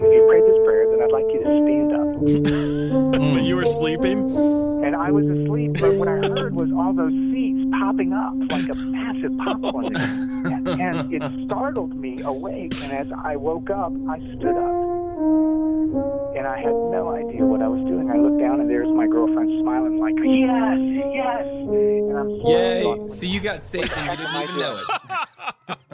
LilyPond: \new Staff \with { instrumentName = "tuba" } { \time 4/4 \tempo 4 = 83 a2 d'4 d4 | c'4 ais8 c'8 d'4 d4 | g4 c'2.~ | c'1~ |
c'1 | f'4 dis'4 cis'4 ais4 | c'4 d'4 dis'2 | c'4 cis'4 gis4 ais8 gis8 | }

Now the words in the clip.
If you prayed this prayer, then I'd like you to stand up. but mm. you were sleeping. And I was asleep, but what I heard was all those seats popping up like a massive popcorn. and it startled me awake. And as I woke up, I stood up. And I had no idea what I was doing. I looked down, and there's my girlfriend smiling, like, yes, yes. And I'm Yay. Going, See, you got saved and you didn't even know it.